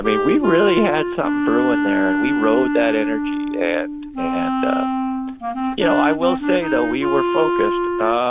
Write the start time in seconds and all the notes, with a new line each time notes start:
0.02 G4
0.39 F4
1.20 D4
4.14 C4
5.40 A#3
5.54 C4
5.79 D4
6.18 C4
6.39 D4
6.59 D#4
6.99 F4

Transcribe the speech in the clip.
mean, we really had something brewing there, and we rode that energy. And and uh, you know, I will say though, we were focused. Uh,